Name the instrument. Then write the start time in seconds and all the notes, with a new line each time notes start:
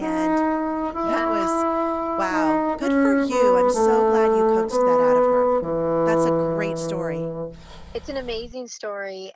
bassoon
0.00 D#4
0.94 E4
2.31 D#4
2.80 C#4
3.29 B3
3.73 A3
4.70 B3
5.61 E3